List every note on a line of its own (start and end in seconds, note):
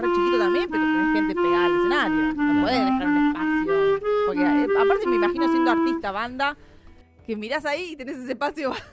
0.00 0.67 F4
0.68 1.33 D#4
1.33 1.99 F4
1.99 2.33 D#4
2.35 2.68 D4
2.68 3.01 C4
3.01 3.34 D4
3.34 3.65 D#4
3.65 3.98 G4
4.01 4.32 G#4
4.32 4.65 D4
4.65 4.98 G4
5.02 5.33 F4
5.33 6.00 E4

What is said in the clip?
re chiquito también, pero tenés gente pegada al escenario. No Claro. podés dejar un espacio. Porque eh, aparte me imagino siendo artista, banda, que mirás ahí y tenés ese espacio